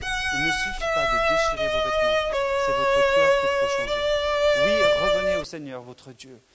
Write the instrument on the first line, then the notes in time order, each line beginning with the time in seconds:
violin
0.02 F#5
0.80 E5
1.56 D#5
2.32 C#5
3.87 D5